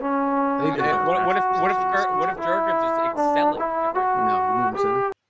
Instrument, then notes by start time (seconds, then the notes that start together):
trombone
0.00 C#4
0.78 F#4
2.37 E4
3.15 D4
3.58 E4
3.94 F#4
4.74 G4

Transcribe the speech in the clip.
they, I I mean, think they- what, what if what if position Ger- is what if center. Jurgens is excelling at right guard? no, you move him center.